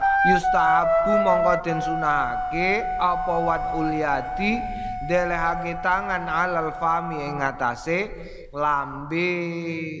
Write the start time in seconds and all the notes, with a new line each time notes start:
0.00 G5
0.41 F#5
0.81 E5
1.60 F#5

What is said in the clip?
yustahabu mongko den sunahake apa wat uliati delehake tangan alal fami ing atase lambe.